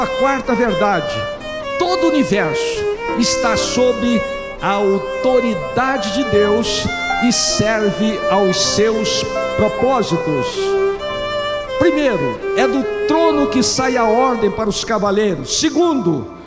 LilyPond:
\new Staff \with { instrumentName = "violin" } { \time 4/4 \tempo 4 = 131 c''4 ais'8 c''8 d''4 dis''8 cis''8 | c''4 ais'4 gis'8 ais'8 c''4 | cis''2 c''2~ | c''4 d''4. dis''8 f''4 |
dis''4 d''2~ d''8 c''8~ | c''2 b'4 g'4 | d''4. c''8. b'8. g'4 | gis'2 ais'2 | }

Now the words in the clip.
a quarta verdade: todo o universo está sob a autoridade de Deus e serve aos seus propósitos. Primeiro, é do trono que sai a ordem para os cavaleiros. Segundo,